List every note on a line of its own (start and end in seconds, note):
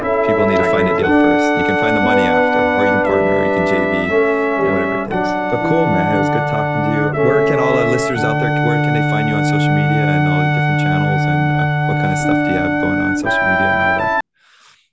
0.00 1.02 C#4
0.00 1.02 E4
0.00 2.04 A4
0.00 1.02 E5
1.02 4.07 D4
1.02 2.01 D4
1.02 3.04 F#5
2.01 3.02 B3
2.01 4.05 B4
3.04 4.08 G3
3.04 5.07 E5
4.05 4.56 A3
4.05 5.09 C#4
4.05 14.21 A4
4.56 5.07 G3
5.10 5.60 F#3
5.10 7.14 D4
5.10 7.12 F#5
5.60 6.09 E3
6.09 7.11 D3
7.12 8.13 A3
7.12 8.12 C#4
7.12 8.13 E5
8.12 12.20 D3
8.12 13.21 D4
8.12 13.22 F#5
12.21 13.21 D4
13.21 14.21 C#4
13.21 14.21 E4
13.21 13.99 G5
13.99 14.21 A5